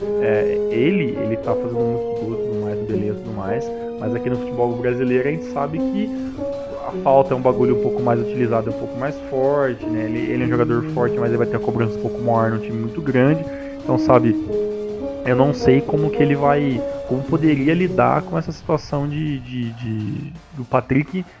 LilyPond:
\new Staff \with { instrumentName = "tuba" } { \time 4/4 \tempo 4 = 104 gis2 cis'8 b8 ais4 | gis4 fis4 ais4 b4~ | b2 c'4 cis'4 | fis4 gis2 cis'4~ |
cis'4 dis'4 dis4 gis4~ | gis2. cis'4 | dis'4 gis4 cis'8 b8 ais8 gis8 | ais8 b8 cis'4 cis4 fis4 | }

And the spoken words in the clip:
é, ele, ele tá fazendo muitos gols e tudo mais, beleza e tudo mais, mas aqui no futebol brasileiro a gente sabe que a falta é um bagulho um pouco mais utilizado, é um pouco mais forte, né? Ele, ele é um jogador forte, mas ele vai ter a cobrança um pouco maior num time muito grande. Então, sabe, eu não sei como que ele vai. Como poderia lidar com essa situação de, de, de do Patrick